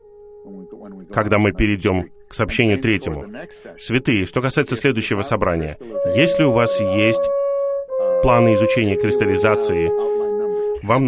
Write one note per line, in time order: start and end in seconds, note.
0.00 5.90 G#4
5.91 7.87 C#5
7.88 8.83 C5
8.83 10.79 G#4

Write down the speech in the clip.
когда мы перейдем к сообщению третьему. Святые, что касается следующего собрания, если у вас есть планы изучения кристаллизации, вам